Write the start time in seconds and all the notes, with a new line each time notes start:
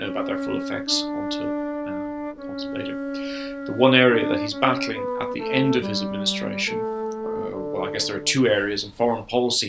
0.00 C#4
0.85 D4
2.36 C#4
4.09 D4
4.50 C#4
4.92 B3
5.38 A3
5.80 G3
6.65 A3
7.50 D3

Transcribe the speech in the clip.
know about their full effects until um, until later. The one area that he's battling at the end of his administration, uh, well, I guess there are two areas. In foreign policy,